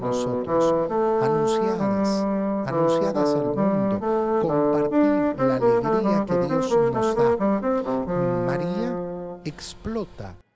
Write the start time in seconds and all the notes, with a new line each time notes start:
0.00 B2
0.46 E3
0.88 A3
1.77 G3
2.69 E3
3.12 D3
3.55 G3
4.00 A3
4.47 D3
4.90 D4
5.38 C4
5.59 A#3
5.82 A3
6.02 G3
6.28 F3
6.47 C4
6.69 A#3
6.93 A3
7.14 A#3
7.39 G3
7.61 C4
7.84 C3
8.06 F3